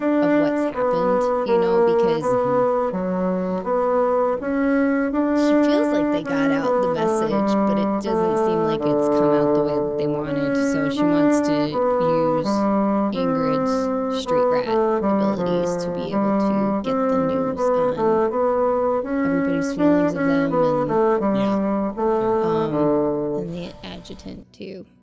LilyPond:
\new Staff \with { instrumentName = "bassoon" } { \time 4/4 \tempo 4 = 82 d'4 b4 ais4 b4 | fis4 b4 cis'4 d'4~ | d'8 cis'8 b8 a8 g4 a4 | d2 cis'4 d'4 |
b4 g4 c'4. b8 | a8 g8 f4 g4 c'4 | b8 a8 b4 cis'4 d'8 cis'8 | b8 a8 g4 a4 d4 | }